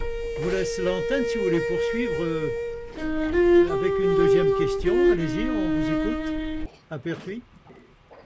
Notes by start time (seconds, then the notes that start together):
0.00 A#4
2.97 D#4
3.32 F4
3.68 G4
4.84 F4
5.18 D#4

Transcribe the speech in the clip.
vous laisse l'antenne si vous voulez poursuivre euh, avec une deuxième question. Allez-y, on vous écoute à Pertuis.